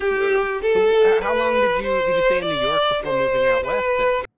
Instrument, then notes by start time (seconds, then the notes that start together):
violin
0.00 G4
0.61 A4
1.21 B4
1.83 C5
2.41 D5
3.04 C5
3.63 B4